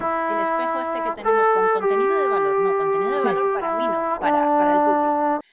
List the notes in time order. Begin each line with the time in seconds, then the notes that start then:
0.00 E4
1.24 A4
1.80 G4
3.60 E4
4.21 D4